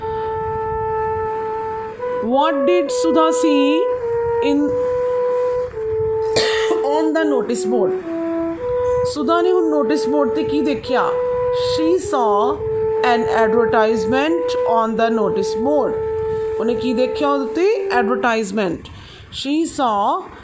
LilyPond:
\new Staff \with { instrumentName = "horn" } { \time 4/4 \tempo 4 = 105 a'2.~ a'8 b'8 | cis''4 b'2 ais'4 | b'2 a'2~ | a'8 gis'8 fis'4 e'4 b'4 |
a'2. b'4~ | b'4 gis'4 a'2~ | a'4 b'4 a'2~ | a'2. g'4 | }